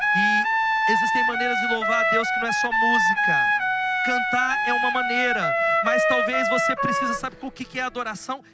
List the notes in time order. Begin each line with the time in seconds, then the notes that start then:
0.00 G#5
0.44 A5
1.32 F#5
1.80 E5
2.22 F#5
2.46 G#5
2.70 A5
3.15 G#5
3.59 F#5
4.49 G#5
4.94 F#5
5.41 E5
5.84 D#5
6.32 E5
6.76 C#5